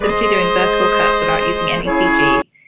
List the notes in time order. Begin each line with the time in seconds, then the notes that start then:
0.00 G#3 G#4 C5 D#5
1.83 C#3 E4 G#4 C#5